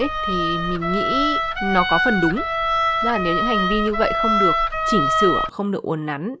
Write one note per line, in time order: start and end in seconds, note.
0.00 0.78 D#5
0.80 1.55 E5
1.55 2.33 F#5
2.35 3.12 E5
3.12 3.90 D#5
3.92 4.70 E5
4.71 5.49 D#5